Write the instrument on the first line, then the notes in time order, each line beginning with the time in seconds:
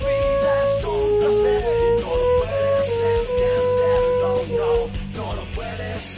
horn
0.00 C#5
0.83 G#4
1.63 A#4
2.06 B4
2.48 C#5
2.87 A#4
3.26 B4
4.49 A#4